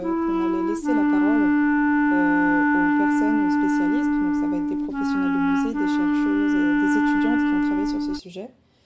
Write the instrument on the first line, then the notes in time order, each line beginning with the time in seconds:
clarinet
0.00 E4
0.81 D4
4.90 C#4
5.72 D4